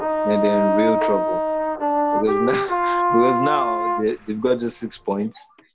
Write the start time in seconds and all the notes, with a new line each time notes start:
0.00 D#4
1.79 D4
2.27 G4
2.69 F4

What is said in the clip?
then they're in real trouble. Because now, because now they, they've got just six points,